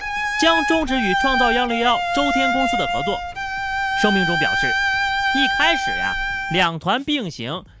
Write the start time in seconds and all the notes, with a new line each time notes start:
0.00 G#5
0.86 G5
1.68 F5
3.34 G5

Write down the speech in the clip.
将终止与创造幺零幺周天公司的合作。声明中表示，一开始呀，两团并行